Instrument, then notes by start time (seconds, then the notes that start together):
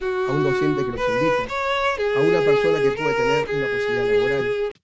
violin
0.00 F#4
0.97 B4
1.48 C#5
1.97 G#4
2.96 A#4
3.46 G#4